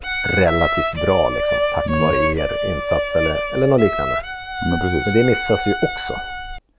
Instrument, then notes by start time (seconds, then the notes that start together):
violin
0.03 F#5
0.46 E5
0.96 D5
1.87 C#5
2.37 D5
3.78 E5
4.23 F#5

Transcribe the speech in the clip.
relativt bra liksom, tack vare er insats eller, eller något liknande. men precis. Men det missas ju också.